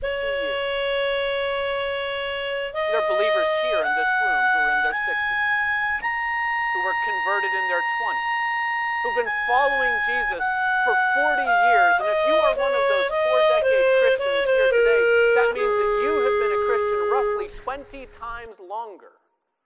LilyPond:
\new Staff \with { instrumentName = "clarinet" } { \time 4/4 \tempo 4 = 110 cis''1~ | cis''4 dis''2 fis''4~ | fis''4 gis''2 ais''4~ | ais''1~ |
ais''4 gis''2 fis''4~ | fis''4 f''4 dis''4 cis''4 | dis''4 c''4 cis''8 c''8 ais'4~ | ais'8 gis'2.~ gis'8 | }